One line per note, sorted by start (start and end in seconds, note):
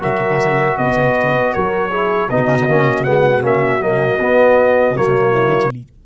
0.00 0.76 F#3
0.00 1.90 F#4
0.00 0.76 A#4
0.00 0.77 E5
0.77 1.54 B3
0.77 1.53 B4
0.77 1.53 D#5
1.53 2.30 F#3
1.53 1.90 A#4
1.53 2.29 C#5
1.90 2.29 E4
1.90 2.28 G#4
2.30 2.68 B3
2.30 2.68 D#4
2.30 5.31 F#4
2.30 3.03 D#5
2.68 3.05 A#3
2.68 3.04 C#4
3.03 3.42 G#3
3.03 3.42 B3
3.03 3.41 F#5
3.42 3.80 A#3
3.42 3.80 C#4
3.42 3.82 E5
3.80 4.18 F#3
3.80 4.18 A#3
3.80 4.96 D#5
4.18 4.94 B3
4.18 4.95 B3
4.96 5.70 F#3
4.96 5.70 A#3
4.96 5.70 C#5
5.31 5.69 E4